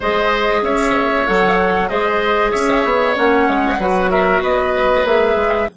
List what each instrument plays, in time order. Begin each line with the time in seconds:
0.00 bassoon G#3, clarinet G#4, oboe C5, flute D#5
0.62 bassoon C#4, oboe C#5, flute E5
1.26 bassoon F#3, clarinet A4, flute F#5
1.88 bassoon G#3, clarinet G#4, oboe C5, flute D#5
2.51 bassoon C#4, oboe C#5, flute E5
2.84 bassoon B3
3.14 bassoon A#3, clarinet C#4, flute F#5
3.49 bassoon G#3
3.78 bassoon F#3, clarinet F#4, oboe B4
4.10 oboe A#4, flute E5
4.42 bassoon B3, oboe B4, flute D#5
5.04 bassoon A#3, clarinet G#4, flute E5
5.35 bassoon G#3